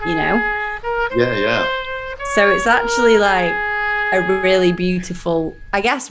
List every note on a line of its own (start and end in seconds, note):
0.00 0.80 G#4
0.83 1.09 A#4
1.10 2.16 C5
2.18 2.69 C#5
2.69 3.22 A#4
3.22 4.82 G#4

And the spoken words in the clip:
you know? Yeah, yeah. So it's actually like a really beautiful, I guess,